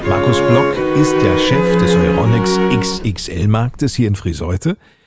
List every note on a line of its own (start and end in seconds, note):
0.00 0.74 C#3
0.00 0.76 G#3
0.00 0.75 F4
0.00 0.74 C#5
0.74 1.48 D#3
0.74 1.49 D#4
0.74 1.49 F#4
0.74 2.22 B4
1.48 2.22 F3
1.48 2.98 C#4
1.48 2.26 G#4
2.24 2.98 F#3
2.24 3.00 F#4
2.24 2.98 A#4